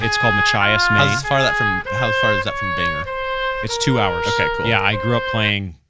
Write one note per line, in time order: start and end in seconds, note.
0.00 0.59 G#4
0.59 1.20 F4
1.23 1.84 G#4
1.85 2.45 C5
2.45 3.05 C#5
3.05 3.67 C5
3.68 4.90 A#4
4.91 5.52 C5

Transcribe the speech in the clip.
It's called Machias, Maine. How's far that from? How far is that from Bangor? It's two hours. Okay, cool. Yeah, I grew up playing